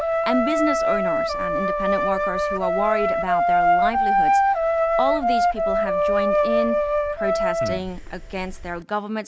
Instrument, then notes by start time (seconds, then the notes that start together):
flute
0.00 E5
1.28 D5
2.59 E5
3.26 F5
3.91 G5
4.54 E5
5.20 F5
5.55 E5
5.85 D5
7.15 E5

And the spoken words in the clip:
and business owners and independent workers who are worried about their livelihoods. All of these people have joined in protesting mm. against their government.